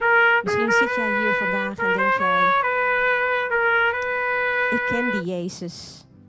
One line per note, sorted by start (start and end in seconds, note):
0.01 0.44 A#4
0.46 0.67 G#4
0.67 0.85 A#4
0.85 1.73 B4
1.78 1.97 A#4
1.97 2.18 C5
2.18 2.62 C#5
2.63 3.50 B4
3.50 3.92 A#4
3.92 5.24 B4